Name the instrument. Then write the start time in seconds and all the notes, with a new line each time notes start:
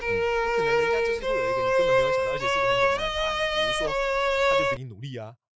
violin
0.00 A#4
1.22 C5
2.40 C#5
2.98 D#5
3.87 C#5